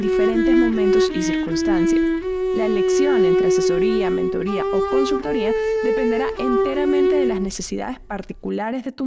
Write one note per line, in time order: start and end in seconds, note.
0.00 0.33 F#4
0.33 0.71 E4
0.73 1.09 F#4
1.09 1.47 D#4
1.49 2.21 E4
2.21 4.46 F#4
4.46 5.21 G4
5.23 6.36 A4
6.36 6.72 G4
6.72 7.47 F#4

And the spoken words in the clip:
diferentes momentos y circunstancias. La elección entre asesoría, mentoría o consultoría dependerá enteramente de las necesidades particulares de tu